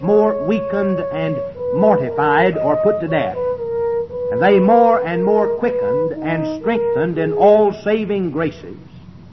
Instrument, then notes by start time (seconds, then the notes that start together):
horn
0.00 C#5
1.55 B4
2.05 A#4
2.53 D#5
3.06 C#5
3.33 B4
3.57 A#4
4.09 B4
5.11 A#4
5.62 B4
6.12 D#4
6.61 A#4
7.13 G#4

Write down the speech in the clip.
more weakened and mortified or put to death. And they more and more quickened and strengthened in all saving graces